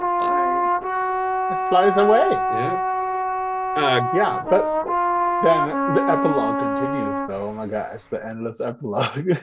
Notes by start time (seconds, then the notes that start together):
0.00 F4
0.82 F#4
4.45 D#4
4.87 F4
5.69 C#4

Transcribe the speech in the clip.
bye. it flies away. Yeah. Uh, Yeah, but then the epilogue continues, though. Oh my gosh, the endless epilogue.